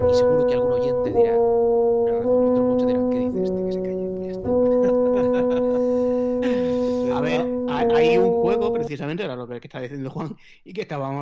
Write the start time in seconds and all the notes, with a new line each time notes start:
0.00 B3
1.13 A#3
2.23 B3
3.32 F#3
4.44 B3
7.78 A#3